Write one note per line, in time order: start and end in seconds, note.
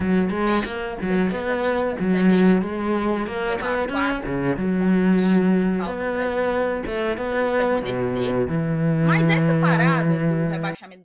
0.00 0.30 F#3
0.30 0.62 G#3
0.65 0.97 A#3
1.01 1.31 F#3
1.31 1.96 B3
1.99 2.62 F#3
2.62 3.26 G#3
3.26 3.59 A#3
3.60 3.89 B3
3.89 4.21 C#4
4.25 4.57 C#3
4.57 5.85 F#3
5.85 6.83 B3
6.86 7.17 A3
7.17 7.82 B3
7.82 8.47 B2
8.47 10.75 E3